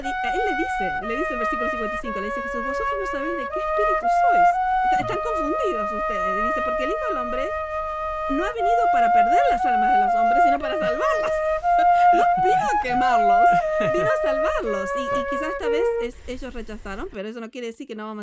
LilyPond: \new Staff \with { instrumentName = "flute" } { \time 4/4 \tempo 4 = 119 fis''2 dis''2 | cis''2. dis''4 | f''4 fis''4 dis''2~ | dis''1~ |
dis''4 f''2 fis''4 | f''4 dis''2 f''4~ | f''8 fis''8 gis''8 fis''8 f''4 dis''4~ | dis''4 cis''2 ais'4 | }